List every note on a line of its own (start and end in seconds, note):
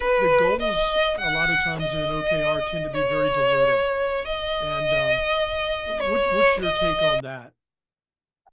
0.00 0.58 B4
0.59 1.17 D#5
1.17 1.76 F#5
1.79 2.93 D#5
2.93 4.25 C#5
4.25 6.00 D#5
6.00 6.59 C#5
6.62 7.20 D#5